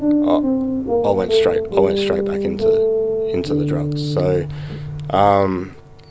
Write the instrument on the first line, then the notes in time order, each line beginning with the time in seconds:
tuba
0.00 D4
0.42 C4
0.87 A#3
1.27 A3
1.70 G3
2.59 A3
3.44 D3